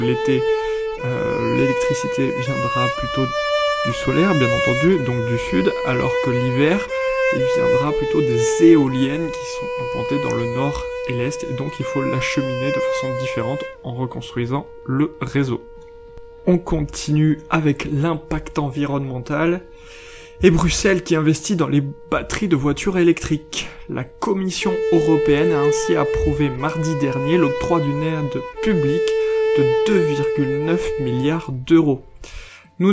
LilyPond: \new Staff \with { instrumentName = "violin" } { \time 4/4 \tempo 4 = 61 a'4 b'4. cis''8 d''4 | cis''4 b'2 c''8 b'8 | a'4 b'2. | c''2 ais'2~ |
ais'1~ | ais'1~ | ais'4 a'2 b'4~ | b'4 a'2. | }